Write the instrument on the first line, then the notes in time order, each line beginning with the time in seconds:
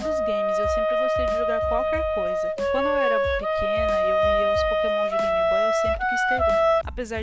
clarinet
0.00 D#5
2.57 C#5
3.41 D#5
5.10 E5
5.98 F#5
6.39 E5